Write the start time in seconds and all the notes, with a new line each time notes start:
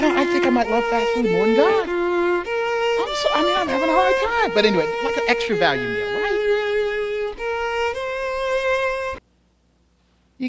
0.00 F4
0.63 A#4
1.22 A4
1.86 F4
2.45 A#4
3.06 D5
3.66 C5
4.30 A#4
5.50 G#4
7.38 A#4
7.94 C5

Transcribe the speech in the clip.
don't, I think I might love fast food more than God. I'm so, I mean, I'm having a hard time. But anyway, like an extra value meal, right? you